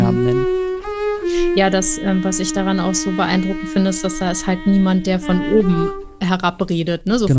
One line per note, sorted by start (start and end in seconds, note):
0.00 0.80 F#4
0.82 1.21 G#4
1.21 1.61 F4
1.62 5.21 D#4
5.21 5.61 D4
5.61 6.01 G4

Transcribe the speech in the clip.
Namen nennen. Ja, das, ähm, was ich daran auch so beeindruckend finde, ist, dass da ist halt niemand, der von oben herabredet, ne, so Genau.